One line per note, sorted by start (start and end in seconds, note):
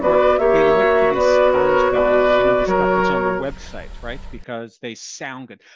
0.00 0.38 B3
0.00 0.39 F#4
0.00 0.39 B4
0.00 0.38 D5
0.38 1.14 A#3
0.38 0.77 G4
0.38 1.13 C#5
0.38 1.14 E5
0.77 3.43 F#4
1.13 1.93 B3
1.13 1.51 B4
1.13 1.53 D5
1.52 1.90 A#4
1.52 1.92 C#5
1.92 2.66 B2
1.92 2.68 B4
1.92 2.66 D5
2.66 3.42 F#3
2.66 3.44 A#4
2.66 3.41 C#5